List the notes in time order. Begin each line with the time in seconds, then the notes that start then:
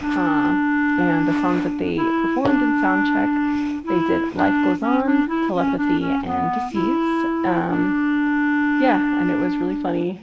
0.01 D4
1.94 E4
2.42 D4
3.83 E4
4.34 D4
4.78 C#4
5.03 D4
5.27 E4
5.53 C#4
5.76 D4
5.99 C#4
6.24 B3
6.71 E4
7.67 D4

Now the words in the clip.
um, and the songs that they performed in soundcheck they did life goes on telepathy and disease um, yeah and it was really funny